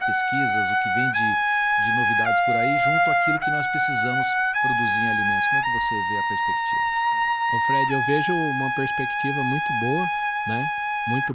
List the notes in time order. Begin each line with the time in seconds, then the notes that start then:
0.00 F#5
1.13 G#5
2.25 F5
3.40 F#5
4.54 G#5
5.63 A#5
7.89 G#5